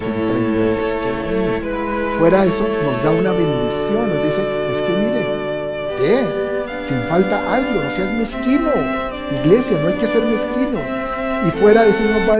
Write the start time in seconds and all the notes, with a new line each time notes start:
0.00 A2 E4 A4 C#5
0.81 A3
1.61 G#3 B4
2.43 A3 A4 C#5
3.25 D3 F#4 D5
5.86 B3 G4
6.66 D4 F5
8.30 C4 E5
9.11 D4 D5
9.94 B3
10.72 C4 E5
11.52 A3 A4 F#5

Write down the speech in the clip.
que emprendas. Qué bueno. Fuera eso, nos da una bendición, nos dice, es que mire, de, sin falta hazlo, no seas mezquino. Iglesia, no hay que ser mezquinos. Y fuera de eso nos,